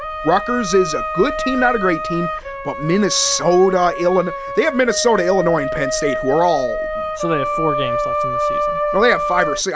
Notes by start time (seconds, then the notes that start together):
0.00 D#5
2.43 C#5
4.84 D#5
7.18 D5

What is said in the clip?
Rutgers is a good team, not a great team, but Minnesota, Illinois, they have Minnesota, Illinois, and Penn State, who are all So they have four games left in the season. no, they have five or six.